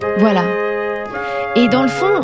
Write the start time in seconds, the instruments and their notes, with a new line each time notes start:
0.00 tuba G#3, trombone G#4, horn C5, trumpet D#5
1.09 tuba C#4, horn C#5, trumpet F5
1.67 tuba C#3
1.96 horn B4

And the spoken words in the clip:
Voilà. Et dans le fond,